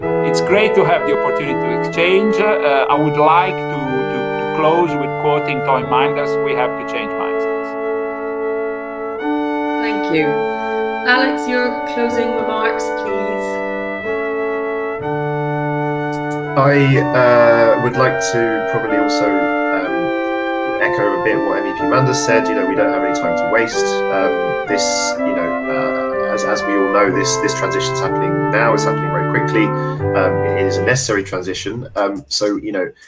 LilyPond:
<<
  \new Staff \with { instrumentName = "trumpet" } { \time 4/4 \tempo 4 = 62 e''2. fis''4 | g''4 f''4 e''2~ | e''4. fis''4 g''4 fis''8~ | fis''4. e''2 fis''8~ |
fis''4. a''4 g''4 f''8~ | f''8 g''4 a''2 f''8~ | f''8 g''4 f''8 e''4 d''4 | c''4 a'2 g'4 | }
  \new Staff \with { instrumentName = "horn" } { \time 4/4 gis'8 a'8 b'8 gis'8 a'2 | ais'4 a'2.~ | a'1~ | a'8 b'2 a'4.~ |
a'4. d''4 e''4 d''8~ | d''8 c''2 f''8 e''8 d''8~ | d''8 b'8 c''8 d''4 c''4 b'8 | a'8 g'4 fis'16 e'16 fis'4 d'4 | }
  \new Staff \with { instrumentName = "trombone" } { \time 4/4 b4 e'8 d'8 cis'4 d'4~ | d'2 cis'2~ | cis'4. d'4 a4 d'8~ | d'2~ d'8 cis'4 d'8~ |
d'4 e'8 fis'4 ais'4 a'8~ | a'8 g'4 f'8 g'8 a'4. | d'8 g'4 d'8 e'16 f'16 g'4 f'8 | e'4 d'8 a8 d'8 c'8 b4 | }
  \new Staff \with { instrumentName = "tuba" } { \time 4/4 e8 fis8 gis8 e8 a4 d4 | g4 d4 a2~ | a4. d'4 cis'4 d'8 | cis'8 b8 a8 g4 a4 d8~ |
d4. d'4 cis'4 d'8~ | d'8 e'4 f'8 e'8 d'8 c'8 d'8 | b8 g8 a8 b8 c'4 g4 | c4 d2 g,4 | }
>>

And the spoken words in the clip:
it's great to have the opportunity to exchange. Uh, I would like to, to to close with quoting Toine Manders: "We have to change mindsets." Thank you. Alex, your closing remarks, please. I uh, would like to probably also um, echo a bit what MEP Manders said. You know, we don't have any time to waste. Um, this, you know, uh, as as we all know, this this transition is happening now. It's happening very quickly. Um, it is a necessary transition. Um, so, you know,